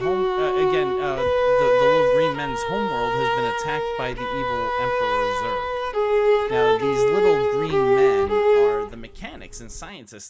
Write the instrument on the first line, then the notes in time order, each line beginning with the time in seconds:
violin
0.00 F#4
1.16 B4
2.34 A#4
4.16 B4
5.93 G#4
6.50 A4
6.80 G#4
7.70 G4
8.28 G#4